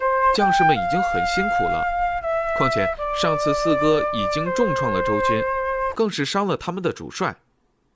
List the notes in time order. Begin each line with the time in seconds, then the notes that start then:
0.00 C5
0.38 G5
0.75 F5
2.21 E5
2.97 D5
4.45 C5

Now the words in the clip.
将士们已经很辛苦了。况且上次四哥已经重创了周军，更是伤了他们的主帅。”